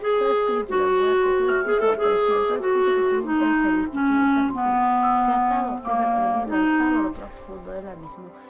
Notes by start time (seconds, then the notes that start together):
0.00 G#4
0.68 F#4
1.64 G#4
1.79 A4
1.96 G#4
2.59 F#4
3.23 D#4
3.92 C#4
4.52 B3
5.83 A#3
6.47 D#4